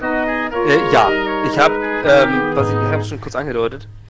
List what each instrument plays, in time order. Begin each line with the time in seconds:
0.00 tuba B3, saxophone D#4, oboe F#4, trumpet D#5
0.26 oboe G#4
0.50 tuba A#3, saxophone F4, oboe A#4, trumpet C#5
0.74 tuba G#3
1.02 tuba G3, saxophone D#4, trumpet D#5
1.27 trumpet C#5
1.51 tuba G#3, trumpet B4
1.81 oboe G#4
2.03 tuba D#3, saxophone C#4, oboe G4, trumpet A#4
2.30 saxophone B3, trumpet G#4
2.55 tuba G#2, oboe D#4